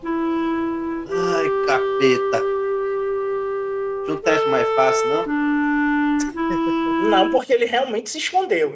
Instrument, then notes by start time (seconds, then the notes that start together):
clarinet
0.02 E4
1.08 G4
4.23 A4
5.26 D4
6.34 E4